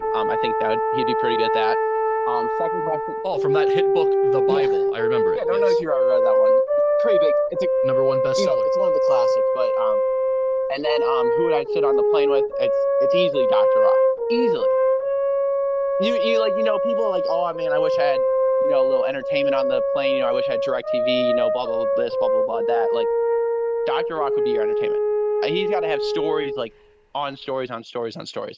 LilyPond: \new Staff \with { instrumentName = "horn" } { \time 4/4 \tempo 4 = 72 a'1 | g'2 a'8 ais'8 c''4 | d''4 c''2.~ | c''4 ais'4 gis'4 cis''4 |
c''4 ais'8 c''8 cis''2~ | cis''4 c''2 cis''4~ | cis''4 dis''4 cis''8 c''8 ais'4~ | ais'4 gis'2. | }